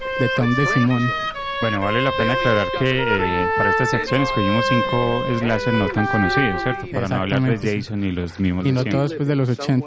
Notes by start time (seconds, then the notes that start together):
0.00 C5
0.41 D5
0.89 D#5
1.34 C#5
1.80 C5
2.97 A#4
3.18 A4
4.06 C5
5.47 B4
5.95 G4